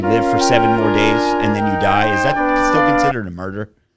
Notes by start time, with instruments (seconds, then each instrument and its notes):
0.00 bassoon C#4, clarinet F4, oboe A#4, flute F5
0.38 flute G5
0.78 bassoon D4, flute G#5
1.56 bassoon D#4, clarinet D#4, flute G5
1.98 oboe C5
2.33 bassoon B3, clarinet D4, oboe D5
2.74 flute F5